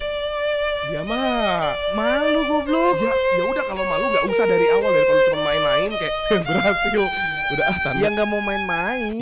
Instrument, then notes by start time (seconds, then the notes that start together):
violin
0.00 D5
1.06 D#5
1.61 D5
2.65 C5
3.76 C#5
4.27 A#4
4.81 C5
5.33 D5
5.90 D#5
6.45 F5
6.96 G5
8.03 G#5